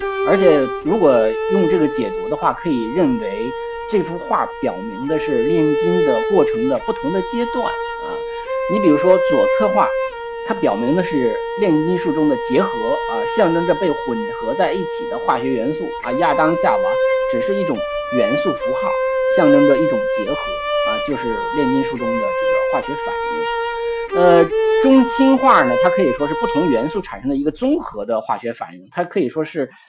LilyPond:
\new Staff \with { instrumentName = "violin" } { \time 4/4 \tempo 4 = 71 g'4 a'2 ais'4~ | ais'2 a'2 | ais'2 c''2 | ais'1~ |
ais'2. c''4~ | c''4 d''4 c''2 | d''4 ais'4 c''4 ais'4~ | ais'8 g'8 a'8 ais'8 c''4 ais'4 | }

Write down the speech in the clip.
而且，如果用这个解读的话，可以认为这幅画表明的是炼金的过程的不同的阶段啊。你比如说左侧画，它表明的是炼金术中的结合啊，象征着被混合在一起的化学元素啊。亚当夏娃只是一种元素符号，象征着一种结合啊，就是炼金术中的这个化学反应。呃，中心画呢，它可以说是不同元素产生的一个综合的化学反应，它可以说是